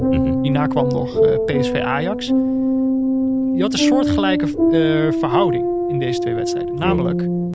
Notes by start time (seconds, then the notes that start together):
0.00 C4
0.74 B3
1.14 A3
1.52 B3
2.27 C4
3.77 D4
4.57 E4
5.29 F4
6.81 F3